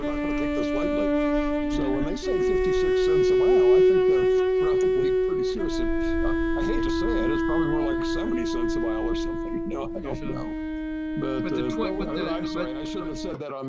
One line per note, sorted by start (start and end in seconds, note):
0.01 2.22 D4
2.22 5.56 F#4
5.58 10.02 E4
10.02 13.34 D#4